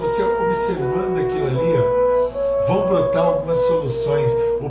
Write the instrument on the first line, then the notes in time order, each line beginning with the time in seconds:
horn
0.00 A#4
0.76 F#4
1.54 B4
2.31 C#5
3.45 B4
3.85 A#4